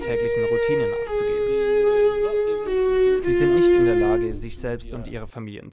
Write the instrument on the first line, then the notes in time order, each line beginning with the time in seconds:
viola
0.00 A#4
1.07 G#4
2.66 F#4
3.23 F4